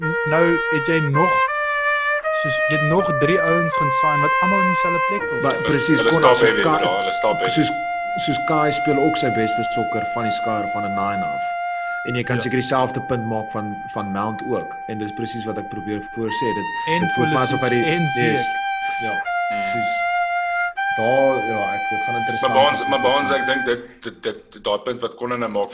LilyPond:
\new Staff \with { instrumentName = "trumpet" } { \time 4/4 \tempo 4 = 81 ais'4. c''8 d''4 dis''4 | d''4 c''2 ais'4~ | ais'4 f''2.~ | f''1~ |
f''8 g''2.~ g''8~ | g''2 ais''4 g''4~ | g''2 f''2 | g''1 | }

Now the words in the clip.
nou het jy nog Soos jy het nog 3 ouens gaan sign wat almal in dieselfde plek wil speel. Presies, kon ons hulle stap by. Soos soos Kai speel ook sy beste sokker van die skouer van 'n 9 af. En jy kan ja. seker dieselfde punt maak van van Mount ook. En dis presies wat ek probeer voorsê. Dit en dit voel maar asof hy die yes, Ja. Mm. Soos daar ja, ek dit gaan interessant. Maar ons maar ons ek dink dit dit dit daai punt wat Conor nou maak